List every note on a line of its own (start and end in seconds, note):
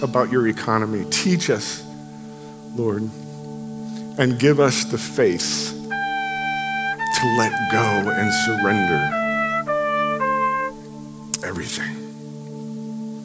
0.00 5.89 F#5
5.89 6.96 G5
6.98 7.50 A5
7.50 8.04 G5
8.05 8.57 F#5
8.57 9.11 G5
9.11 9.64 E5
9.66 10.20 D5
10.20 10.73 C5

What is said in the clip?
about your economy. Teach us, Lord, and give us the faith to let go and surrender everything